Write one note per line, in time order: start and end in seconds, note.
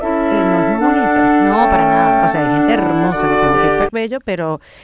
0.00 0.80 C#4
0.00 0.77 E4
0.00 3.10 A4
0.00 0.78 E5
0.77 1.55 D4
0.77 1.56 D4
0.77 1.56 F#5
1.56 2.35 A3
1.56 2.32 C#4
1.56 2.32 G5
2.32 3.10 D4
2.32 2.73 D4
2.32 3.88 F#5
2.73 3.12 E4
3.10 3.89 D3
3.10 3.51 F#4
3.10 3.88 D5
3.51 3.89 G4